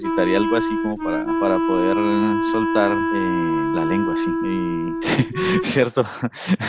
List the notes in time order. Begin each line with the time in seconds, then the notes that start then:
0.00 E4
0.96 D#4
1.24 E4
5.32 F#4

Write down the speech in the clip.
necesitaría algo así como para, para poder soltar eh, la lengua, así, ¿cierto?